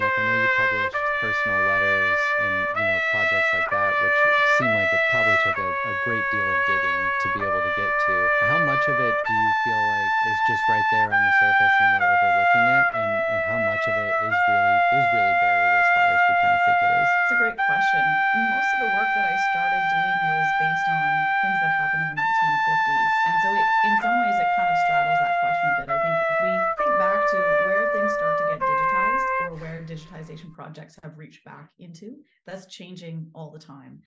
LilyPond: \new Staff \with { instrumentName = "trumpet" } { \time 4/4 \tempo 4 = 65 c''4 d''2 e''4 | d''4 e''4 cis''2 | d''2 a''2 | g''4 f''4 e''4. f''8~ |
f''2. g''4~ | g''1 | a''2 f''2 | e''4 d''2 c''4 | }